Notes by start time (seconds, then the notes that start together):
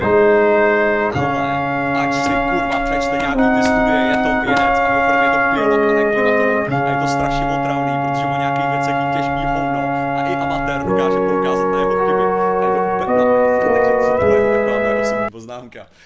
0.00 G#3 D#4 G#4 C5
1.14 C#3 C#4 F5
2.25 C#4
3.33 C4 D#4 F#5
4.46 C#4 F5
5.56 G#3 D#5
6.12 C4
6.66 C#3 C#4 F5
10.85 F#3 A#4 C#5
11.98 F#4
13.06 B3 B4 D#5
13.65 A#3
14.18 G#3 G#4 E5